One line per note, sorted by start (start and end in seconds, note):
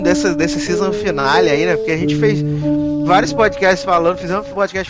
0.00 0.65 D4
0.66 1.31 G#3
1.31 1.96 A3
1.98 2.61 D3
2.61 3.26 D4
3.28 4.56 C#4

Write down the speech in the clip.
desse, desse season finale aí, né? Porque a gente fez vários podcasts falando, fizemos um podcast